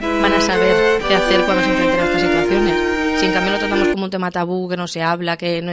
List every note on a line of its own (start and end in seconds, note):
0.00 0.49 G#3
0.00 0.51 E4
0.00 0.51 B4
0.00 0.49 E5
0.49 0.99 A3
0.49 1.01 A4
0.49 1.00 C5
0.49 0.99 F#5
0.99 1.49 B3
0.99 1.25 G4
0.99 1.47 D5
0.99 1.97 G5
1.26 1.46 F4
1.46 1.96 C4
1.46 1.95 D#4
1.46 2.21 C5
1.96 2.46 D4
1.96 2.97 F4
1.96 2.47 F5
2.23 3.94 A#4
2.47 3.71 D#4
2.47 3.94 G5
2.98 3.71 D#4
3.71 3.94 D4
3.71 3.94 F4